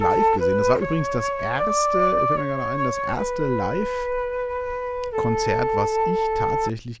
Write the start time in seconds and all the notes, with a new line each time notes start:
0.00 A4
0.38 B4
0.80 C#5
1.58 D5
2.36 C#5
3.16 B4
5.12 A4